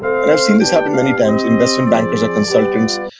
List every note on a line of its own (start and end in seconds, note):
0.00 0.63 A3
0.00 0.59 C4
0.00 0.61 C5
0.00 0.59 F5
0.59 1.26 B3
0.59 1.21 D4
0.59 1.85 G4
0.59 0.90 G5
0.92 1.23 F5
1.22 2.46 C4
1.22 1.86 C4
1.22 1.85 D#5
1.85 2.48 F3
1.85 2.46 G#4
1.85 3.09 D5
2.46 3.09 G3
2.46 3.09 B3
2.46 2.76 G4
2.76 3.07 F4